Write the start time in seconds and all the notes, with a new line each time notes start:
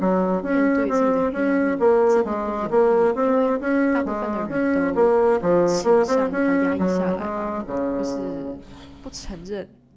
0.00 F#3
0.42 C#4
0.88 C4
1.32 C#4
1.79 A#3
2.24 G#3
2.70 A#3
3.14 C4
3.60 C#4
4.05 G#3
4.48 C#4
4.95 A#3
5.41 F3
5.83 A#3
6.07 C4
6.31 C#4
6.78 F#3
7.18 G#3
7.67 C#3